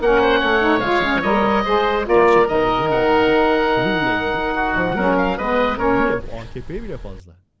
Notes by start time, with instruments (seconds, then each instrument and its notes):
0.00 bassoon A#3, saxophone C#4, oboe A#4 F#5
0.21 oboe C5
0.39 bassoon A3, oboe C#5
0.60 saxophone D#4
0.79 bassoon G#3, saxophone F4, oboe F5
1.02 saxophone C#4
1.22 bassoon G3, saxophone A#4, oboe D#5
1.64 bassoon G#3, saxophone G#4, oboe C5
2.03 bassoon A#3, saxophone F4, oboe A#4 D5
2.46 bassoon D#3, saxophone D#4, oboe D#5
2.91 oboe F#5
4.54 oboe F#4
4.75 bassoon F3
4.95 bassoon F#3, saxophone C#4, oboe A#4
5.17 oboe F5
5.37 bassoon G#3, saxophone B3, oboe B4 D#5
5.77 bassoon A#3, saxophone C#4, oboe A#4 C#5